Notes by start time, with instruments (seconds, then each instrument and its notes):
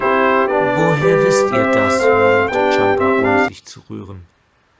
0.00 tuba C4, trombone E4, horn G4, trumpet C5
0.47 tuba B3, trombone D4, trumpet D5
0.75 horn A4
1.01 tuba G3, trombone G4, horn B4
1.51 tuba C4, horn C5, trumpet E5
1.99 tuba A3, trombone C4, trumpet F5
2.48 tuba B3, trombone D4, horn G4, trumpet G5
2.97 trombone C4, tuba C4, trumpet E5
3.24 trombone D4, trumpet F5